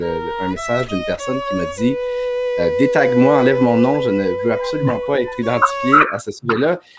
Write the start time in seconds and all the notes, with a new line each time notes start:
0.00 A#4
0.56 E5
0.88 D#5
1.18 C#5
1.77 B4
5.42 C#5